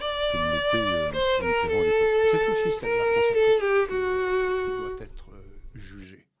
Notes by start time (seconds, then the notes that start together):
0.00 D5
1.13 C5
1.41 A#4
1.68 A4
2.82 A#4
3.34 A4
3.60 G4
3.89 F#4